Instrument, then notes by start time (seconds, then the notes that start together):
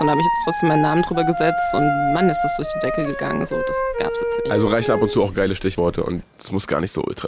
flute
0.00 A#5
0.43 G#5
1.12 F#5
1.31 F5
2.61 D#5
3.04 C#5
3.50 C5
3.93 A#4
4.78 G#4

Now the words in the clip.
Und da habe ich jetzt trotzdem meinen Namen drüber gesetzt und Mann, ist das durch die Decke gegangen. So, das gab es jetzt nicht. Also reichen ab und zu auch geile Stichworte und es muss gar nicht so ultra